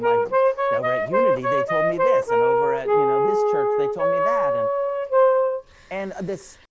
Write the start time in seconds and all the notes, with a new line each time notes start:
0.00 A#4
0.30 C5
0.54 C#5
0.81 D#5
1.10 C5
1.41 C#5
1.66 D#5
1.96 C5
2.26 A#4
2.83 G#4
3.96 C#5
5.09 C5